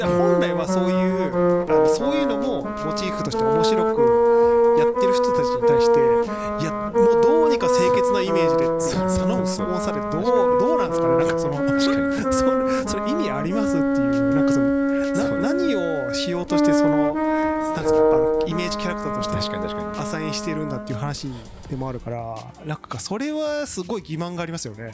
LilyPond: \new Staff \with { instrumentName = "bassoon" } { \time 4/4 \tempo 4 = 91 f4 fis4 f8 dis8 cis4 | gis4 a4 ais4. b8~ | b8 ais4 gis4 ais4 b8~ | b8 e4 fis4 gis4 b8~ |
b8 e4 cis'4 c'4 gis8~ | gis8 cis'2.~ cis'8~ | cis'4 d'4 dis'4 dis4 | gis1 | }